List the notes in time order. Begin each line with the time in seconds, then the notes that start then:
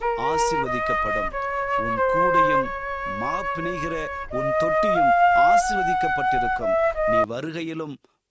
0.00 A#4
0.64 D#5
1.31 C#5
1.97 C5
2.62 C#5
4.30 D#5
4.95 F5
5.60 F#5
6.60 E5
6.94 D#5